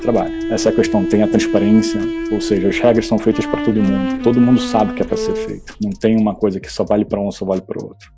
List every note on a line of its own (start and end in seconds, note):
0.00 3.31 E4
3.31 3.75 D4
3.77 4.20 C4
4.20 5.08 B3
5.09 5.53 A3